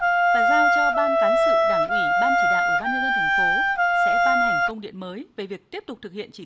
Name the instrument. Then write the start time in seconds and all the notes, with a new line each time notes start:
clarinet
0.00 F5
0.93 E5
1.87 F5
2.83 G5
3.76 F5